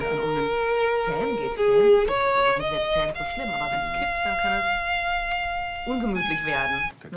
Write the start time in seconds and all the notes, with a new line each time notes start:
0.00 A#4
1.56 G#4
2.08 C#5
2.59 D#5
3.14 F5
6.14 G#5